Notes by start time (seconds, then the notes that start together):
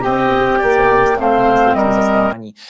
0.00 C4 G4 D#5 G5
0.58 A#3 D5
1.18 A3 C4 C5 F5
1.74 G3 A#4 D#5